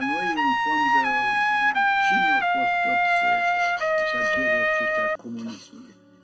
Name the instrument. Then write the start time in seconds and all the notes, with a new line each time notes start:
trumpet
0.00 G#5
0.36 A#5
1.03 G#5
1.74 G5
2.41 F5
3.80 D#5